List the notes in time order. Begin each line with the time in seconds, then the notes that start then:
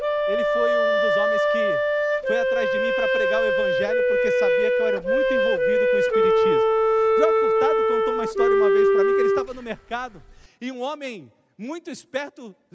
0.00 D5
2.23 C5
3.87 B4
5.04 C5
5.57 B4
6.11 A4
8.34 G4